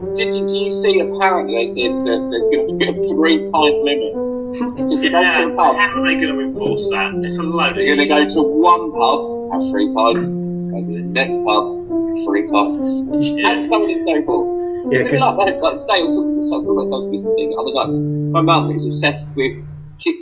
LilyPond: \new Staff \with { instrumentName = "tuba" } { \time 4/4 \tempo 4 = 101 g2. c'4 | a8 f8 g4 a4 b4 | c'4 b4 c'4 gis8 g8 | f4 g4 a4 ais4 |
c'4 f2 f'4 | e'4 d'8 c'8 d'4 e'4 | f'4 b4 cis'4 d'4 | g4 a4 d2 | }